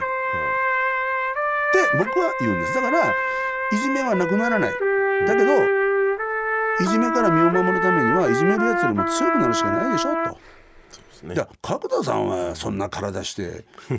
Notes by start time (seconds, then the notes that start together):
0.00 C5
1.34 D5
2.05 C5
4.11 B4
4.80 G4
6.18 A4
6.86 E4
7.53 A4
8.24 G4
8.57 F4
8.97 E4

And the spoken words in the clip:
っはい。て僕は言うんです。だからいじめはなくならない。だけど、いじめから身を守るためにはいじめるやつよりも強くなるしかないでしょと。そうですね。いや角田さんはそんな体して